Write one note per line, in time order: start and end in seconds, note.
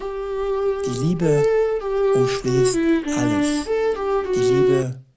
0.00 1.20 G4
1.21 1.80 A4
1.80 2.40 G4
2.44 2.73 F#4
2.73 3.03 E4
3.04 3.65 D4
3.66 3.95 A4
3.95 4.25 G4
4.25 4.83 F#4